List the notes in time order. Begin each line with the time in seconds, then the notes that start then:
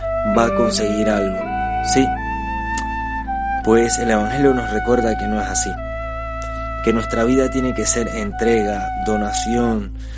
0.00 E5
0.36 D5
0.74 E5
1.45 F#5
2.15 A5
3.26 G5
3.61 F#5
5.76 E5
8.29 F#5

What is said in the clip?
va a conseguir algo. ¿Sí? Pues el Evangelio nos recuerda que no es así. Que nuestra vida tiene que ser entrega, donación,